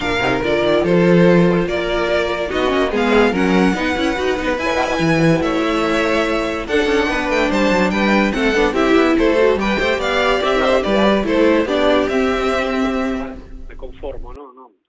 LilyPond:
<<
  \new Staff \with { instrumentName = "violin" } { \time 4/4 \tempo 4 = 144 f''4 d''4 c''2 | d''2 dis''4 f''4 | fis''2. gis''4~ | gis''4 e''2. |
fis''4. g''8 a''4 g''4 | fis''4 e''4 c''4 g''4 | f''4 e''4 d''4 c''4 | d''4 e''2. | }
  \new Staff \with { instrumentName = "violin" } { \time 4/4 ais'2 a'2 | ais'2 fis'4 gis'4 | ais'4 b'2.~ | b'4 cis''2. |
a'4 b'4 c''4 b'4 | a'4 g'4 a'4 b'8 c''8 | d''4. c''8 b'4 a'4 | g'1 | }
  \new Staff \with { instrumentName = "viola" } { \time 4/4 d'8 dis'8 f'2.~ | f'2 dis'8 cis'8 b4 | cis'4 dis'8 e'8 fis'8 dis'8 e'4~ | e'1 |
d'1 | c'8 d'8 e'4. fis'8 g'4~ | g'2. e'4 | d'4 c'2. | }
  \new Staff \with { instrumentName = "cello" } { \time 4/4 ais,8 c8 d8 dis8 f2 | ais2 b8 ais8 gis4 | fis4 b8 cis'8 dis'8 b8 e'4 | e4 a2. |
d'8 cis'8 b8 a8 g8 fis8 g4 | a8 b8 c'8 b8 a4 g8 a8 | b4 c'4 g4 a4 | b4 c'2. | }
>>